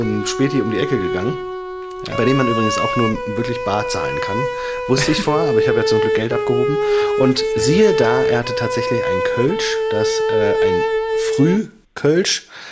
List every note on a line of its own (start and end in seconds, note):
0.00 2.10 F#4
2.10 3.13 C#5
3.13 5.23 B4
5.26 6.29 A4
6.29 7.34 G#4
7.36 8.41 A4
8.42 9.47 B4
9.47 11.58 A4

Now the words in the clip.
einem Späti um die Ecke gegangen. Ja. Bei dem man übrigens auch nur wirklich bar zahlen kann. Wusste ich vorher, aber ich habe ja zum Glück Geld abgehoben. Und siehe da, er hatte tatsächlich ein Kölsch, das äh, ein Frühkölsch.